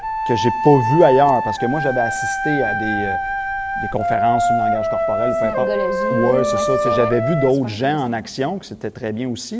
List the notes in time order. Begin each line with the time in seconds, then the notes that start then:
0.00 A5
1.57 G5
3.96 F5
4.74 E5
5.53 C5
6.32 D5
7.10 E5